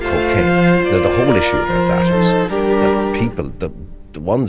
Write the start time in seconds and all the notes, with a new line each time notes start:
0.00 A3 F4 C5 F5
0.39 F3
0.84 A#3 D5
1.27 A#4
1.67 F3 C5
2.09 D#4 A4
2.48 G3 D4 G4 A#4